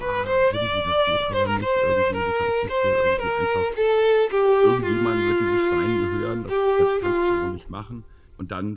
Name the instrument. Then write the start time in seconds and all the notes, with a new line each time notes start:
violin
0.00 B4
0.26 C5
0.53 D5
1.33 C5
1.45 A#4
1.61 C5
2.13 A#4
2.69 C5
3.18 A#4
3.76 A4
4.31 G4
4.82 F4
6.49 G4
7.02 F4